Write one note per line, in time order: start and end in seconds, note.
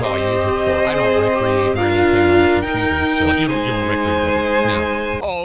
0.00 1.79 C4
0.00 0.89 G4
0.00 1.74 C5
0.00 1.75 D#5
0.90 1.34 G#4
1.34 1.77 G4
1.75 2.64 D4
1.75 2.62 F4
1.75 3.48 A#4
1.75 2.61 F5
2.61 5.21 D#4
2.61 3.51 D#4
2.61 3.47 G5
3.47 5.21 G#3
3.47 5.21 C5
3.47 5.21 G#5